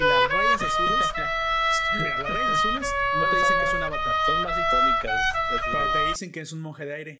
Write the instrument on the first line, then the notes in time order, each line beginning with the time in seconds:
oboe
0.00 B4
0.29 C#5
0.59 D#5
1.13 E5
2.24 D#5
2.80 C#5
3.91 D#5
4.47 E5
5.06 F#5
5.33 E5
5.61 D#5